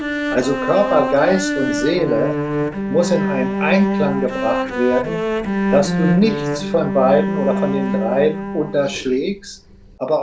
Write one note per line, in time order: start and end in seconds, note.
0.00 0.39 D4
0.40 1.17 C4
1.17 1.94 D4
1.94 2.72 D3
2.73 4.29 G3
4.29 4.68 C4
4.69 5.05 B3
5.05 5.44 A3
5.45 5.84 G3
5.85 6.22 F3
6.22 6.59 D3
6.59 8.93 G3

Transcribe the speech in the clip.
Also Körper, Geist und Seele muss in einen Einklang gebracht werden, dass du nichts von beiden oder von den dreien unterschlägst, aber